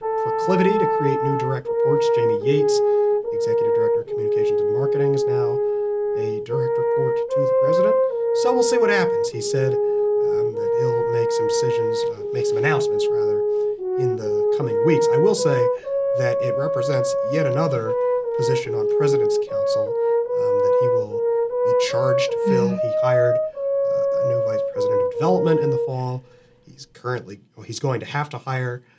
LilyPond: \new Staff \with { instrumentName = "horn" } { \time 4/4 \tempo 4 = 74 a'2 ais'4 gis'4 | ais'4 gis'2. | ais'4 c''4 ais'4. gis'8~ | gis'4 ais'2 gis'4~ |
gis'4 fis'8 gis'8 ais'4 b'8 cis''8~ | cis''2 b'8 ais'8 gis'4 | cis''8 ais'8 b'4 ais'8 b'8 cis''8 ais'8 | dis''4 cis''4. b'8 ais'4 | }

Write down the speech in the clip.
proclivity to create new direct reports. Jamie Yates, executive director of communications and marketing, is now a direct report to the president. So we'll see what happens. He said um, that he'll make some decisions, uh, make some announcements rather, in the coming weeks. I will say that it represents yet another position on President's Council um, that he will be charged to fill. He hired uh, a new vice president of development in the fall. He's currently well, he's going to have to hire